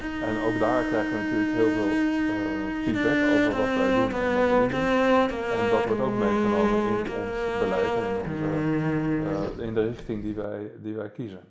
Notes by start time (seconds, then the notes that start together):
0.00 D#4
2.94 D4
3.51 C4
4.11 B3
4.72 C4
5.29 A#3
5.88 G#3
7.07 A#3
8.25 D#3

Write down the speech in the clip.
En ook daar krijgen we natuurlijk heel veel feedback over wat wij doen en wat we niet doen. En dat wordt ook meegenomen in ons beleid en in, onze, in de richting die wij, die wij kiezen.